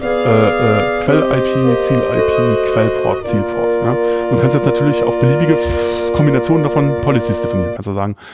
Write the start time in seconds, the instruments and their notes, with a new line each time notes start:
0.00 tuba B3, clarinet G#4, horn D5, violin F5
1.06 tuba C4, clarinet G4, horn C5, violin D#5
1.63 tuba A#3
2.13 tuba A3, clarinet F#4
3.21 tuba A#3, clarinet F4, horn A#4, violin D5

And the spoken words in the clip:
Äh, äh, Quell-IP, Ziel-IP, Quellport, Zielport. Ja? Du kannst jetzt natürlich auf beliebige Kombinationen davon Policies definieren. Kannst du sagen,